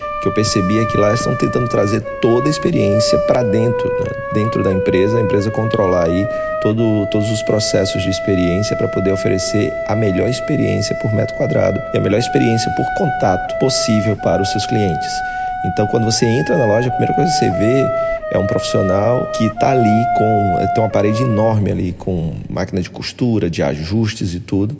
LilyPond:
\new Staff \with { instrumentName = "flute" } { \time 4/4 \tempo 4 = 89 d''2. cis''4 | d''4 b'4 cis''4 b'4 | cis''4 dis''4 e''2~ | e''1~ |
e''2 fis''2 | e''4 fis''2. | gis''4 fis''4 e''4 dis''4~ | dis''4 f''2 cis''4 | }